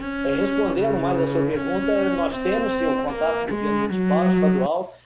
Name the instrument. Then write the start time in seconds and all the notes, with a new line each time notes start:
cello
0.00 C#4
0.77 C#3
1.55 C#4
2.32 C4
3.08 A#3
3.50 G#3
3.89 F#3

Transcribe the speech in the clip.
é, respondendo mais a sua pergunta, nós temos sim o contato do governo municipal, estadual,